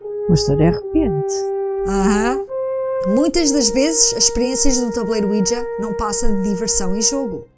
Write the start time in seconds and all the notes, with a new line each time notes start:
0.00 G#4
0.80 G4
2.47 C5
3.33 A#4